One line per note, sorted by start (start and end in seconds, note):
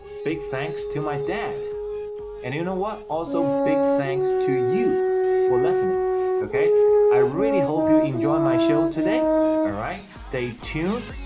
0.00 3.24 G#4
3.24 4.04 C#4
4.04 6.47 F#4
6.49 7.30 G#4
7.31 7.70 C#4
7.70 8.10 D#4
8.13 8.93 E4
8.93 9.74 D#4